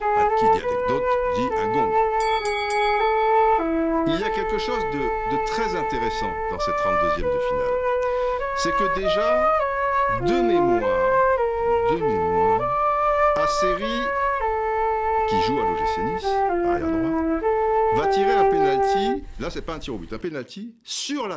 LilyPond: \new Staff \with { instrumentName = "flute" } { \time 4/4 \tempo 4 = 100 gis'8 a'8 b'4. a'4. | gis'4 a'4 e'4 a'4~ | a'2. d''4 | b'2 cis''4 dis''4 |
cis''4 f'4 c''4 ais'4 | a'4 d''2 cis''4 | a'2. g'8 f'8 | e'4 a'4 g'2 | }